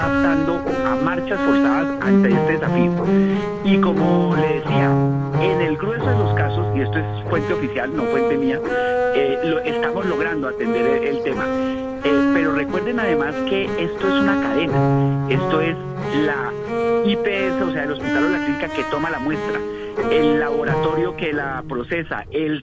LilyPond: \new Staff \with { instrumentName = "double bass" } { \time 4/4 \tempo 4 = 90 cis'4 c'4 cis'4 g8 dis8 | f8 g8 gis8 g8 f8 dis8 cis4 | dis4 gis,2 gis4 | ais4 b4. ais8 gis4 |
ais4 c'4 cis'4 gis8 ais8 | c'8 gis8 cis'4 cis4 fis4 | gis4 ais4 c'4 d'4 | dis'4 gis4 ais4 dis4 | }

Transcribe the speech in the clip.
adaptando a marchas forzadas ante este desafío. Y como le decía, en el grueso de los casos, y esto es fuente oficial, no fuente mía, eh, lo, estamos logrando atender el, tema. Eh, pero recuerden además que esto es una cadena. Esto es la IPS, o sea, el hospital o la clínica que toma la muestra, el laboratorio que la procesa, el